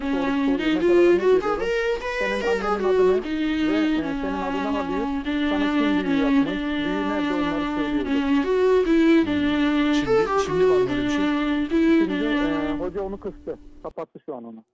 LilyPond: \new Staff \with { instrumentName = "viola" } { \time 4/4 \tempo 4 = 149 cis'4. dis'8 f'4 fis'8 gis'8 | ais'4 b'4 ais'8 gis'8 fis'4 | dis'2 cis'2~ | cis'4 d'2 cis'4 |
d'1 | cis'4 fis'4 e'4 d'4~ | d'4 a'8 g'8 fis'4 d'4~ | d'4 e'4 d'2 | }